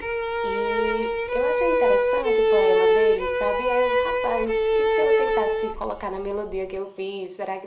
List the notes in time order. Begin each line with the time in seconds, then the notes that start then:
0.00 A#4
1.28 B4
2.23 A4
3.18 B4
4.47 A4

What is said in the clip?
E eu achei interessante o poema dele, sabe? Aí eu, rapaz, e se eu tentasse colocar na melodia que eu fiz, será que